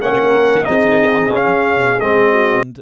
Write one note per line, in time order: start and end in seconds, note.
0.00 0.67 A#3
0.00 0.63 C#4
0.00 0.66 A#4
0.00 0.64 F#5
0.63 1.30 C4
0.63 1.30 D#4
0.63 2.32 G#4
0.63 1.31 D#5
1.30 1.97 C#4
1.30 1.99 C#4
1.30 1.99 F5
1.99 2.63 G#3
1.99 2.63 C4
1.99 2.63 D#5
2.32 2.63 F#4